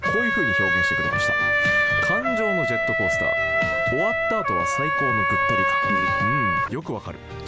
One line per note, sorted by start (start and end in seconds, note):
0.02 1.11 C#5
1.11 2.22 D5
2.23 4.43 E5
4.43 6.66 C#5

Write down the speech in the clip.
こういう風に表現してくれました。感情のジェットコースター終わった後は最高のぐったり感。うん、よくわかる。